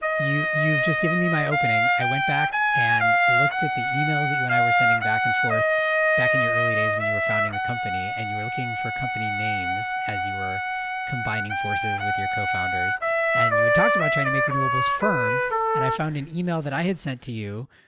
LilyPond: \new Staff \with { instrumentName = "trumpet" } { \time 4/4 \tempo 4 = 120 dis''2. f''4 | g''4 gis''4 f''4 fis''4~ | fis''4 f''4 fis''4 dis''4~ | dis''2 e''4 fis''4~ |
fis''1~ | fis''2. g''4 | fis''2 e''4 d''4 | e''8 d''8 cis''4 b'4 a'4 | }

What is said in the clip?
you you've just given me my opening. I went back and looked at the emails that you and I were sending back and forth back in your early days when you were founding the company, and you were looking for company names as you were combining forces with your co-founders. And you had talked about trying to make renewables firm. And I found an email that I had sent to you